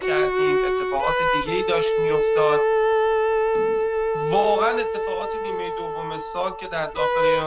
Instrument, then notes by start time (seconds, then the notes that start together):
violin
0.01 F#4
0.99 B4
1.46 A4
6.95 B4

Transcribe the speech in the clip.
کردیم اتفاقات دیگه ای داشت میافتاد. واقعا اتفاقات نیمه دوم سال که در داخل ایران